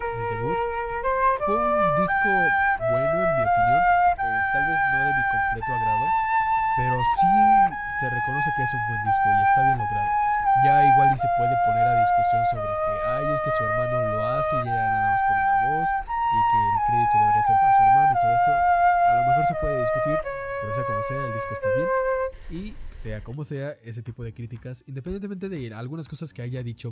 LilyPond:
\new Staff \with { instrumentName = "flute" } { \time 4/4 \tempo 4 = 86 ais'4. c''8 d''4 g''4 | e''4 f''4 g''2 | a''2 ais''16 g''8. gis''4~ | gis''4 g''4 gis''4 g''4 |
f''2 dis''2~ | dis''4 g''2 ais''4 | gis''4 g''4 f''2 | dis''4 cis''2 c''4 | }